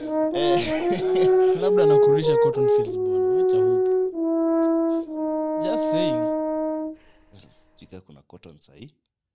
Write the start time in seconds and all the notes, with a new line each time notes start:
0.00 D#4
0.31 F4
0.63 D#4
0.80 F4
0.97 F#4
1.58 G#4
2.22 A#4
2.53 G#4
2.87 F#4
4.13 E4
5.06 D#4